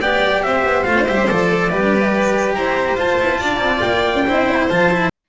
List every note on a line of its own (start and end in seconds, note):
0.00 0.42 B3
0.00 0.84 G4
0.00 0.43 D5
0.00 0.43 G5
0.42 0.63 C4
0.42 1.70 C5
0.42 0.83 E5
0.64 0.85 B3
0.83 1.07 A3
0.83 1.05 F4
0.83 1.04 F5
1.07 1.28 G3
1.07 1.27 G4
1.07 1.27 E5
1.27 1.71 F3
1.27 1.69 A4
1.27 2.54 D5
1.69 2.55 G3
1.69 2.97 G4
1.69 2.55 B4
2.54 2.95 E4
2.54 3.40 C5
2.54 2.96 A#5
2.95 3.16 F4
2.95 4.26 F4
2.95 3.80 A5
3.20 3.41 E4
3.40 3.59 D4
3.40 4.25 D5
3.59 3.80 C4
3.80 4.25 A#3
3.80 4.65 G5
4.26 4.70 C4
4.26 4.70 E4
4.26 5.10 C5
4.68 5.10 F3
4.68 4.91 F4
4.68 5.10 A5
4.91 5.10 E4